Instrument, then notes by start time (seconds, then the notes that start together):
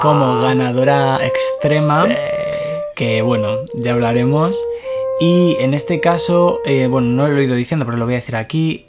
horn
0.00 B4
0.23 A4
0.70 B4
1.13 C5
1.58 D5
2.97 C5
3.68 A#4
4.82 C5
5.74 A#4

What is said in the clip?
como ganadora extrema. Que bueno, ya hablaremos. Y en este caso, eh, bueno, no lo he ido diciendo, pero lo voy a decir aquí.